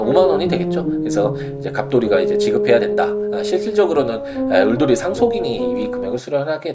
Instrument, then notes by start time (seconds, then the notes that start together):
tuba
0.01 G#3
0.20 G3
0.45 F3
0.82 D#3
1.22 C#3
2.03 G#3
3.95 C#4
4.34 C4
4.75 C#4
5.18 A#3
5.57 B3